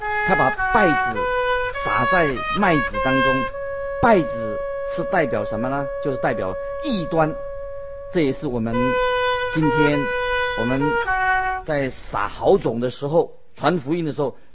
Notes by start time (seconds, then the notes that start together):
0.00 G#4
0.57 F#4
1.14 B4
1.73 C#5
2.35 D#5
2.60 C#5
2.92 C5
3.51 C#5
8.72 B4
9.61 A#4
9.91 B4
10.80 A#4
11.05 F#4